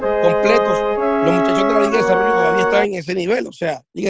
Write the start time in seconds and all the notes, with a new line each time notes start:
0.00 G#3 G#4 C5 D#5
0.95 C#4 C#5 E5
1.91 A#3 F#4 F#5